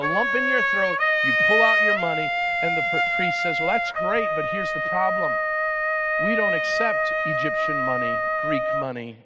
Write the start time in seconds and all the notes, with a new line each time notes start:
0.01 C#5
0.98 D#5
1.96 F5
3.94 D#5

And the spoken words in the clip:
lump in your throat, you pull out your money, and the priest says, Well, that's great, but here's the problem. We don't accept Egyptian money, Greek money,